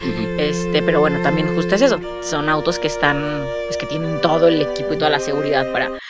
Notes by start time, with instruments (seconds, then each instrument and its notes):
0.00 cello F3, viola F4, violin A4 C5
2.01 cello A#3, violin A#4 D5
4.00 cello B3, viola G4, violin D5
5.01 cello C4, violin C5 D#5